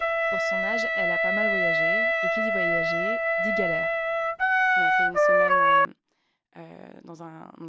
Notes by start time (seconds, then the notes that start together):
0.00 E5
4.38 F#5
5.14 D5
5.49 C#5